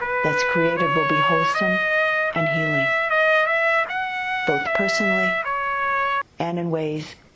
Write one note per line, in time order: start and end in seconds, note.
0.00 0.76 B4
0.76 1.54 C#5
1.54 2.32 D#5
2.34 3.10 E5
3.10 3.46 D#5
3.46 3.85 E5
3.88 4.65 F#5
4.65 5.43 E5
5.44 6.22 C#5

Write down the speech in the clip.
that's created will be wholesome and healing, both personally and in ways